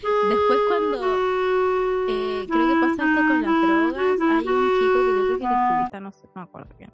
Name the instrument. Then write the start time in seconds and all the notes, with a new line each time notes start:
clarinet
0.02 G#4
0.98 F#4
2.48 E4
2.97 D#4
3.43 E4
3.95 F#4
4.17 E4
4.44 F#4
5.39 B3